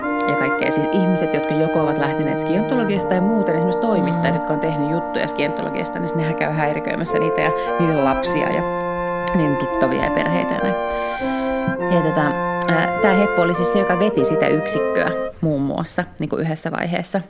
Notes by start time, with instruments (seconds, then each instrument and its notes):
0.00 tuba D4, trombone F4, horn A#4, trumpet F5
0.58 tuba D#4, trombone D#4, trumpet G5
1.76 tuba D#3
2.92 tuba A#3, trombone D4, trumpet F5
7.06 tuba A3, trombone F4, horn C5
7.64 tuba A#3, horn D5, trumpet G5
7.95 tuba C4, trombone E4, horn C5
8.23 tuba F3, trombone F4, trumpet A5
9.43 tuba F4
9.69 tuba E4
10.01 tuba D4, horn D5
10.29 tuba C4
10.57 tuba A#3, trumpet G5
11.19 tuba C4, trombone E4, horn C5
11.76 tuba F3, trombone F4, trumpet A5
12.66 trumpet F5
12.96 tuba A3
13.53 tuba A#3, horn A#4, trumpet D5
14.12 tuba G3, trombone A#3, trumpet D#5
14.70 tuba A3, trombone C4, horn C5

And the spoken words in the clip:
ja kaikkea. Siis ihmiset, jotka joko ovat lähteneet skientologiasta tai muuten, esimerkiksi toimittajat, mm. jotka on tehnyt juttuja skientologiasta, niin nehän käy häiriköimässä niitä ja niiden lapsia ja niin tuttavia ja perheitä ja näin. Ja tota, tämä Heppo oli siis se, joka veti sitä yksikköä muun muassa niin kuin yhdessä vaiheessa